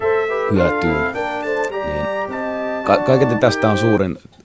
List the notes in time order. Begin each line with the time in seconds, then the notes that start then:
0.00 A3 A4 C5 E5
0.28 G4 B4
0.56 D4 F4 A4 F5
0.86 C4 E4
1.13 A#3 D4 A#4 G5
1.42 A3 C5 A5
1.69 G3 G4 D5 A#5
2.27 C4 D#5 A5
2.83 D4 F#4 D5
3.16 D#4
3.42 G4 A#4 G5
3.70 C5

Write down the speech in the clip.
hyötyyn. Niin ka- kaiketi tästä on suurin